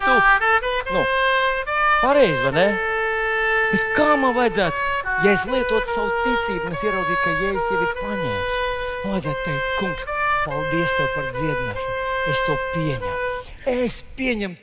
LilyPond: \new Staff \with { instrumentName = "oboe" } { \time 4/4 \tempo 4 = 143 g'4 a'8 b'8 c''2 | d''4 c''4 a'2~ | a'2. cis''4 | fis'4 b'4 ais'2 |
cis''2 ais'4 b'4~ | b'2 c''2 | d''4 c''2 b'4 | c''2. b'4 | }